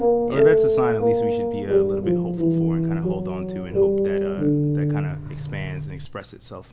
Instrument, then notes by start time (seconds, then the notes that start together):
tuba
0.00 A#3
0.36 A3
1.00 A#3
1.69 G3
2.05 F3
2.37 E3
3.02 F#3
3.74 G3
4.38 D3